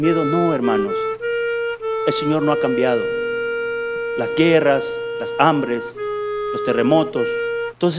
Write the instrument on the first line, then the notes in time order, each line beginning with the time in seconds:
clarinet
0.02 A4
0.61 G4
0.86 A4
1.19 A#4
1.79 A4
2.37 A#4
5.95 G#4
7.12 A#4